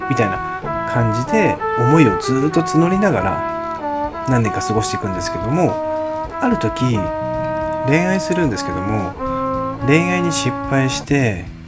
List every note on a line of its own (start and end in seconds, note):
0.00 0.63 F#4
0.65 1.26 E4
1.26 1.58 D4
1.59 2.22 A4
2.22 2.51 G4
2.51 3.14 F#4
3.16 3.80 E4
3.80 4.11 D4
4.12 4.44 E4
4.44 5.03 F#4
5.03 5.66 E4
5.66 6.29 D#4
6.29 6.92 E4
6.94 8.51 D#4
8.51 9.15 C#4
9.18 9.77 C4
9.77 11.04 C#4